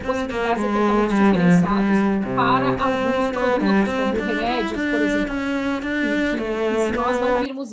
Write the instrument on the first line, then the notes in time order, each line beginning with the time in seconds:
cello
0.03 C4
0.30 A#3
0.56 G#3
1.11 G3
1.35 F3
1.68 G3
2.24 C3
2.78 C4
3.34 B3
3.60 G3
3.86 C4
4.18 D4
4.47 E4
4.74 D4
5.27 C#4
5.82 D4
6.38 A3
6.95 B3